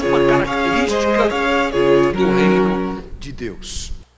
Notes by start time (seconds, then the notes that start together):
0.00 C#3 F4 G#4 C#5
0.44 C#4 G#4 C#5 F5
0.88 G#3 C5 D#5
1.29 C#4 C#5 F5
1.70 C#3 F4 G#4 C#5
2.12 F#3 C#4 A#4
2.18 F#4